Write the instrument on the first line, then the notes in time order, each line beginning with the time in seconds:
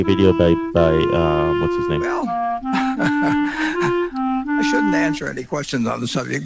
clarinet
0.00 E4
0.73 F4
2.23 A#3
2.61 C4
2.96 D4
3.53 D#4
3.72 F4
4.10 C4
4.44 D4